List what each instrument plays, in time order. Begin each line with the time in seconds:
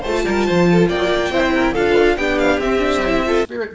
0.00 cello A3, violin C5 A5
0.06 viola F4
0.25 cello G3, violin A#4
0.46 cello F3, violin C5
0.71 violin A4
0.88 cello A#3, violin D5 G5
1.30 cello C4, viola E4, violin C5
1.54 violin A#4
1.73 cello D4, viola F4, violin A4 F5
2.17 cello B3, viola D4, violin G4 G5
2.38 violin F5
2.58 cello C4, viola C4, violin E5
2.79 viola D4
3.06 viola E4
3.25 viola F4, violin A4